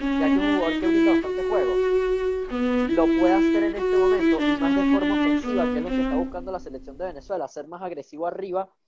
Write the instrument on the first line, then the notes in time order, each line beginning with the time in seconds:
viola
0.00 C#4
0.39 D4
0.60 D#4
0.83 E4
1.22 F#4
2.50 B3
2.88 E4
3.77 F#4
4.19 E4
4.38 D4
4.58 C#4
4.99 D4
5.43 B3
5.87 C4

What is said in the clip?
ya que es un jugador que brinda bastante juego, lo puede hacer en este momento y más de forma ofensiva, que es lo que está buscando la selección de Venezuela, ser más agresivo arriba